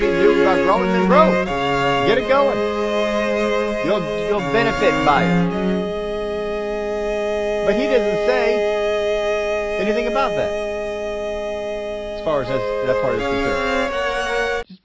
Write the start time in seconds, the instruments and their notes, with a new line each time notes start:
0.00 cello C#4, viola F4, violin G#4 C#5
0.73 cello F#3, viola F#4, violin A#4
1.10 violin C5 D#5
1.45 cello C#3, viola G#4, violin C#5 F5
2.18 cello G#3, violin C5 D#5
4.37 cello C#3, violin C#5 F5
4.74 cello D#3, viola C4
5.12 cello F3, viola C#4, violin G#4
5.50 cello F#3, violin D#5
5.85 cello G#3, viola C4
12.43 viola G#4, violin C5
13.17 cello C#4, violin C#5 F5
13.53 cello C4
13.89 cello A#3, viola A#4, violin F#5